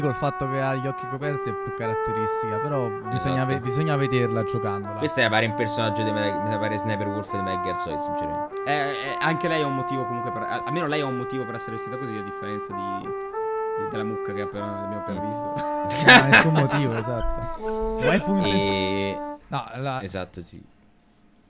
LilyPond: \new Staff \with { instrumentName = "trombone" } { \time 4/4 \tempo 4 = 99 fis'2 g'4 a'4~ | a'8 g'8 fis'4 g'2 | e'4 d'2. | f'4 d'4 g'4 f'4~ |
f'2 g'2~ | g'4 f'8 g'8 a'4 g'4 | e'4 d'2. | e'4 a4 d'2 | }